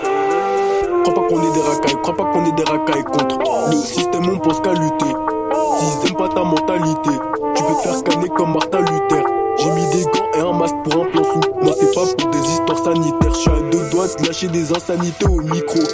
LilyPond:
\new Staff \with { instrumentName = "saxophone" } { \time 4/4 \tempo 4 = 138 g'2 f'4 dis'4~ | dis'4 d'4 dis'4 c'4 | ais4 f'4 dis'2~ | dis'4 d'4 dis'2~ |
dis'4 d'4 c'8 d'8 dis'4 | g'2. a'4 | d'4 e'16 fis'16 g'4 fis'8 g'8 fis'8 | e'1 | }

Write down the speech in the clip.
Crois pas qu'on est des racailles, crois pas qu'on est des racailles contre le système, on pense qu'à lutter. S'ils aiment pas ta mentalité, tu peux te faire canner comme Martin Luther. J'ai mis des gants et un masque pour un plan sous. Non, c'est pas pour des histoires sanitaires. Je suis à deux doigts de lâcher des insanités au micro.